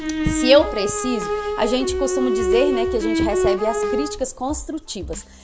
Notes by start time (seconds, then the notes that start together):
0.00 D#4
0.61 G#4
1.80 F#4
3.00 E4
3.29 F#4
3.58 G#4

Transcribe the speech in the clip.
Se eu preciso, a gente costuma dizer, né, que a gente recebe as críticas construtivas.